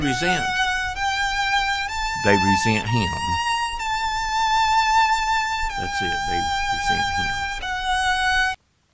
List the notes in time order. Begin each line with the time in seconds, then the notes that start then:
0.01 F#5
0.95 G5
1.88 A5
2.86 A#5
3.79 A5
5.69 G5
7.61 F#5